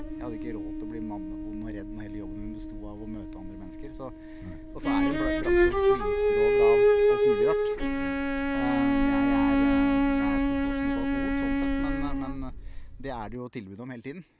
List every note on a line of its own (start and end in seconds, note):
0.00 4.83 D#4
4.83 5.12 C#4
5.12 5.41 D#4
5.45 5.71 F4
5.71 5.99 G4
5.99 7.76 G#4
7.79 12.35 C#4